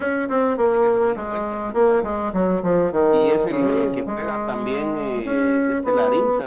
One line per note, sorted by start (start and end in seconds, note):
0.00 0.28 C#4
0.29 0.57 C4
0.57 1.15 A#3
1.16 1.73 G#3
1.73 2.02 A#3
2.03 2.32 G#3
2.33 2.62 F#3
2.62 2.92 F3
2.92 3.48 D#3
3.48 4.06 C#3
4.06 5.22 G#3
5.24 5.83 C#4
5.84 6.42 B3